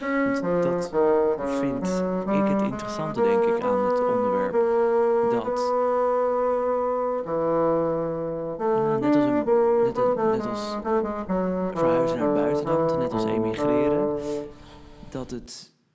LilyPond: \new Staff \with { instrumentName = "bassoon" } { \time 4/4 \tempo 4 = 133 cis'4 f4 dis4 cis4 | fis4 g4 gis4 ais4 | b2 ais2 | b1 |
e2. a4 | d'4 ais4 b8 a8 gis4 | a8 gis8 fis4 e4 d4 | e4 a,4 d2 | }